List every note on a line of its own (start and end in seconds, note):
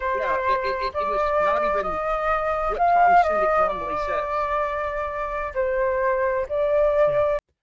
0.00 0.92 C5
0.93 1.82 D5
1.82 2.74 D#5
2.77 3.23 F5
3.23 3.68 D#5
3.68 5.53 D5
5.54 6.46 C5
6.49 7.39 D5